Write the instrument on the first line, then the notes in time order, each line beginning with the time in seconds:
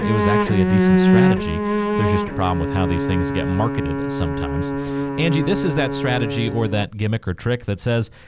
cello
0.00 G#3
0.49 F#3
1.36 G#3
2.30 C#3